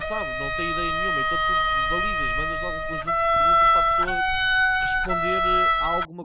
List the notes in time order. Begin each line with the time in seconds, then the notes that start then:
0.00 D#5
3.06 E5
4.06 F#5
5.08 E5